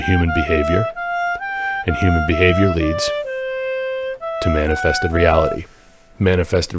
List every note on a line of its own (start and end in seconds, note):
0.00 0.23 G5
0.26 0.46 F5
0.46 0.92 E5
0.94 1.38 F5
1.38 1.85 G5
1.87 2.30 F5
2.30 2.76 E5
2.78 3.24 D5
3.24 4.16 C5
4.20 4.65 E5
4.65 5.11 F#5
5.11 5.57 E5